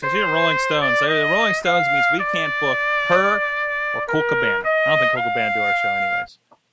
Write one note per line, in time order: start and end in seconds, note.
0.02 0.81 C5
0.81 1.07 D5
1.07 1.62 D#5
1.64 2.18 F5
2.18 4.08 D5
4.08 4.62 A#4
4.64 5.16 D#5
5.16 6.25 F5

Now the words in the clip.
Time. She's a Rolling Stones. So The Rolling Stones means we can't book her or Colt Cabana. I don't think Colt Cabana do our show anyways.